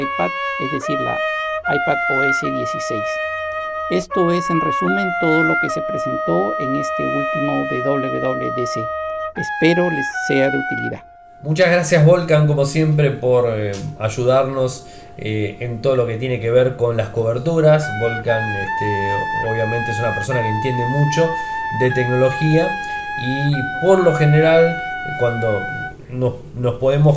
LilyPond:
\new Staff \with { instrumentName = "trumpet" } { \time 4/4 \tempo 4 = 74 cis''4 dis''4 f''4 dis''4~ | dis''4 cis''4 f''4 dis''4~ | dis''2.~ dis''8 gis''8~ | gis''8 fis''4 f''2~ f''8~ |
f''1~ | f''2 fis''8 gis''8 a''4 | gis''4 a''2 gis''4~ | gis''4 fis''2. | }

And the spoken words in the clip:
iPad, es decir, la iPad OS 16. Esto es en resumen todo lo que se presentó en este último WWDC. Espero les sea de utilidad. Muchas gracias Volcan como siempre por eh, ayudarnos eh, en todo lo que tiene que ver con las coberturas. Volcan este, obviamente es una persona que entiende mucho de tecnología y por lo general cuando nos, podemos